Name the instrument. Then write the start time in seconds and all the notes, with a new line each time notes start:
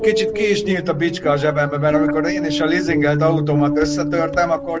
tuba
0.00 A3
0.32 G#3
0.64 F#3
1.24 C#4
1.90 D4
2.88 D3
3.51 D4
4.14 C#4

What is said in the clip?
kicsit ki is nyílt a bicska a zsebembe, mert amikor én is a leasingelt autómat összetörtem, akkor